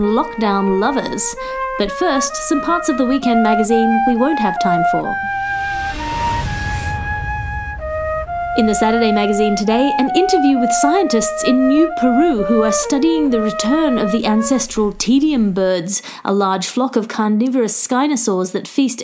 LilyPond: \new Staff \with { instrumentName = "flute" } { \time 4/4 \tempo 4 = 131 ais'2. c''4 | cis''4 dis''2 f''4 | g''4 gis''4 f''4 g''4~ | g''4 ais''4 gis''2~ |
gis''4 dis''4 f''2~ | f''4 gis''4 fis''4 f''4 | dis''2 f''4 d''4 | ais'4 dis''2 cis''4 | }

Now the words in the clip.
lockdown lovers. But first, some parts of the Weekend magazine we won't have time for. In the Saturday magazine today, an interview with scientists in New Peru who are studying the return of the ancestral tedium birds, a large flock of carnivorous skynosaurs that feast